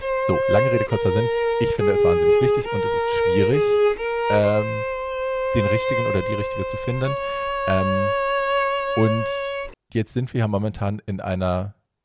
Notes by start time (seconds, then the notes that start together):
0.00 C5
0.89 A#4
1.78 G#4
2.64 A#4
3.52 G#4
3.97 A#4
4.41 C5
7.03 C#5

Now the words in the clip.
so, lange Rede, kurzer Sinn. Ich finde es wahnsinnig wichtig und es ist schwierig, ähm, den richtigen oder die richtige zu finden. Ähm, und jetzt sind wir ja momentan in einer